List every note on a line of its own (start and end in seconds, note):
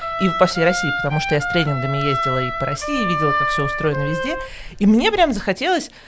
0.00 0.54 E5
0.54 1.10 F5
1.10 1.38 G5
1.39 1.66 F5
1.66 2.78 E5
2.80 3.91 D5
3.91 4.47 C5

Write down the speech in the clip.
и по всей России, потому что я с тренингами ездила и по России, видела, как все устроено везде. И мне прям захотелось